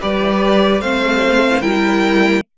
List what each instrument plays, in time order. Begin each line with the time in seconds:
0.00 cello G3, viola G4, violin B4 D5
0.81 cello A3, viola C4, violin C5 F5
1.61 cello G3, viola E4, violin A#4 G5